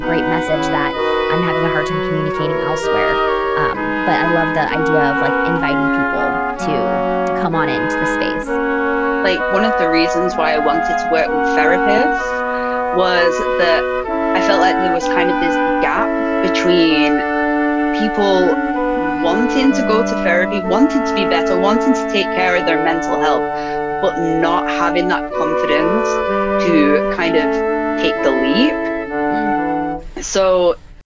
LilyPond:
<<
  \new Staff \with { instrumentName = "flute" } { \time 4/4 \tempo 4 = 64 fis''4 dis''4 cis''4 dis''8 cis''8 | b'4 ais'4 gis'4 fis'4 | b'4 cis''4 dis''4 f''4 | fis''4 dis''2 e''8 fis''8 |
g''4 e''4 fis''2~ | fis''4 e''2. | fis''2. d''4~ | d''4 e''2 fis''4 | }
  \new Staff \with { instrumentName = "oboe" } { \time 4/4 b'2~ b'8 ais'4. | gis'4 fis'4 f'4 cis'4 | gis'4 fis'2 gis'4 | fis'2 b'4 a'4 |
b'4 a'2. | b'2 a'2~ | a'2. b'4~ | b'4 a'2. | }
  \new Staff \with { instrumentName = "clarinet" } { \time 4/4 dis'8 e'8 fis'2 g'4 | dis'4 cis'4. b8 ais4 | dis'4 cis'4 b2 | cis'4 b4 fis'4 e'4 |
d'4 e'4 d'2~ | d'2 cis'2 | d'2. fis'4 | g'4 cis'8 d'8 e'4 d'4 | }
  \new Staff \with { instrumentName = "bassoon" } { \time 4/4 b,8 cis8 dis8 e8 fis8 e8 dis4 | gis4 ais8 b8 cis'8 cis8 fis4 | gis4 ais4 b4 gis4 | ais4 b2 cis'4 |
b4 cis'4 d'4. cis'8 | b8 a8 g4 a2 | d2 d'4 b8 a8 | g4 a4 cis4 d8 e8 | }
>>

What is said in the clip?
great message that I'm having a hard time communicating elsewhere. Um, but I love the idea of like inviting people to to come on into the space. Like one of the reasons why I wanted to work with therapists was that I felt like there was kind of this gap between people wanting to go to therapy, wanting to be better, wanting to take care of their mental health, but not having that confidence to kind of take the leap. Mm. So,